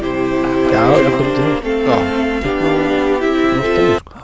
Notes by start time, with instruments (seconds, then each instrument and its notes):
0.00 cello C3, viola E4, violin G4 C5
0.83 cello C4
1.20 cello A#3, viola D4
1.62 cello A3, viola C4, violin A4 F5
2.43 cello B3, viola D4, violin G4
3.19 cello C4, viola E4, violin E5
3.61 viola F4, violin A4